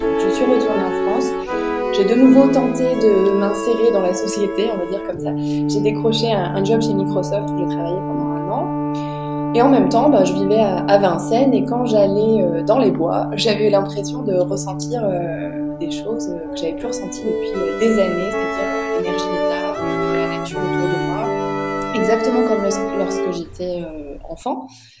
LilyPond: <<
  \new Staff \with { instrumentName = "violin" } { \time 4/4 \tempo 4 = 82 a'2 b'2 | cis''2. fis''4~ | fis''1~ | fis''1~ |
fis''1~ | fis''1 | e''2 d''4 e''4 | fis''4 e''2. | }
  \new Staff \with { instrumentName = "viola" } { \time 4/4 e'4 fis'4 e'8 fis'8 gis'4 | a'1~ | a'1~ | a'1~ |
a'1~ | a'2. b'4~ | b'4 a'2 g'4 | fis'4 b'4 a'4. g'8 | }
  \new Staff \with { instrumentName = "saxophone" } { \time 4/4 cis'2 b4 e'4~ | e'2. d'4~ | d'1~ | d'1~ |
d'1~ | d'1~ | d'4 cis'4 d'4 cis'4 | d'2. cis'4 | }
  \new Staff \with { instrumentName = "tuba" } { \time 4/4 a8 gis8 fis4 gis4 e4 | a2. d4~ | d1~ | d1~ |
d1~ | d4 d'4. cis'8 b8 a8 | g4 a4 fis4 e4 | d4 g4 a2 | }
>>